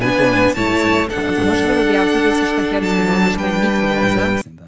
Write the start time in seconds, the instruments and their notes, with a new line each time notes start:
0.00 cello B3, viola D4, violin B4 G#5
0.53 cello A3, viola E4, violin C#5 A5
1.08 viola D4, cello D4, violin A4 F#5
2.80 cello F#3, violin A5
3.35 cello G3, violin B4 G5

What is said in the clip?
Bukvalno mislim da se ne bih vratio. A, a možda treba objasniti isto šta je herojska doza, šta je mikrodoza. Objasni, da.